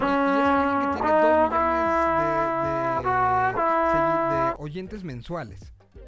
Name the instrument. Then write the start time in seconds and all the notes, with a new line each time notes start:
trombone
0.00 C#4
1.02 D#4
1.50 E4
3.04 F#4
3.56 E4